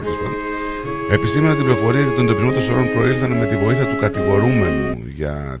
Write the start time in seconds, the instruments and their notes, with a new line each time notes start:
0.00 tuba G#3, viola D#4 G#4, trumpet C5
0.84 tuba C#3, viola E4, trumpet C#5
1.67 tuba C#4
2.46 tuba C4, viola D#4, trumpet D#5
3.29 tuba C#4, viola C#4, trumpet E5
4.13 tuba G#3, viola C4, trumpet D#5
4.52 viola F#4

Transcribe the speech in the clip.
τέλος πάντων. Επιστήμονα την πληροφορία και τον εντοπισμό των σωρών προήλθαν με τη βοήθεια του κατηγορούμενου, για